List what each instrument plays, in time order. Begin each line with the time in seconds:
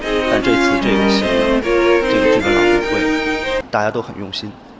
0.00 cello C4, viola D#4, violin G#4 D#5
0.25 violin F#4
0.41 cello C#4, viola C#4, violin F4 F5
0.81 cello G3, violin A#4 D#5
1.22 cello A3, viola C4, violin C5
1.61 cello A#3, viola F4, violin A#4 C#5
2.00 cello C4, viola D#4, violin C5
2.22 violin A4
2.40 cello D4, viola F4, violin A#4 F5
2.80 viola D#4, cello D#4, violin G5
3.43 violin C5